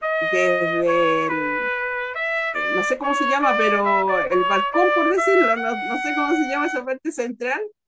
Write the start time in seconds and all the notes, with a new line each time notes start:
0.01 D#5
0.86 C#5
1.29 B4
2.14 E5
2.54 D5
3.02 C#5
3.41 D5
3.85 E5
4.08 D5
4.30 C#5
4.72 D5
5.16 E5
5.56 F#5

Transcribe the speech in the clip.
desde el, eh, no sé cómo se llama, pero el balcón, por decirlo, no, no sé cómo se llama esa parte central.